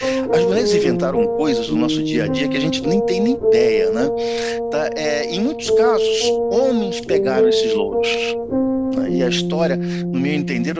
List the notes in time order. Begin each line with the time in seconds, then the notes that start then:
0.01 C4
0.28 A#3
0.57 G#3
0.83 F3
1.13 A#3
1.67 D#3
2.26 C4
2.84 A#3
3.41 A3
3.95 A#3
5.66 A3
6.20 A#3
7.09 G3
7.33 A3
7.91 A#3
8.50 C4
9.06 F3